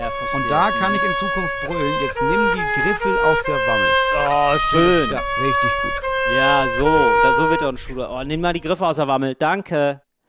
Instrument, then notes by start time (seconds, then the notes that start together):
oboe
0.00 C#5
1.69 C5
2.15 A#4
2.56 G#4
3.00 A#4
3.44 C5
4.29 D#5
5.15 C#5
6.02 C5
6.83 A#4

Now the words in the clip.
ja, verstehe. Und da kann mhm. ich in Zukunft brüllen, jetzt nimm die Griffel aus der Wammel. Oh, schön. ja, richtig gut. Ja, so, da, so wird er ein Schule. Oh, nimm mal die Griffe aus der Wammel, danke.